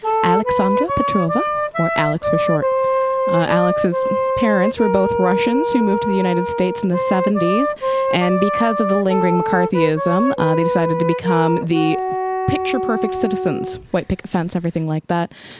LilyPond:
\new Staff \with { instrumentName = "saxophone" } { \time 4/4 \tempo 4 = 139 a'4 b'4 cis''4 d''4 | e''4 d''4 c''2 | d''4 c''2 ais'4~ | ais'1 |
c''4 d''4 c''4 d''4~ | d''4 a'4. b'8 cis''4 | b'2 ais'4 fis'4~ | fis'1 | }